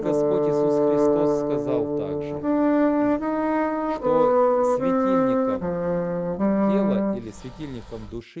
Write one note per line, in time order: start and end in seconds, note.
0.00 2.40 D3
2.41 3.19 D4
3.19 3.99 D#4
4.00 4.78 B3
4.78 5.58 C4
5.60 6.37 F3
6.37 7.17 G3